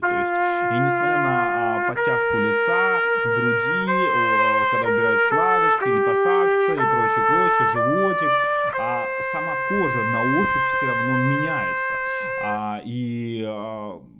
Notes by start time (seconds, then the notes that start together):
0.02 F4
1.96 A#4
3.87 C5
4.84 A#4
5.30 A4
5.81 G4
6.78 A4
7.75 D5
8.73 C5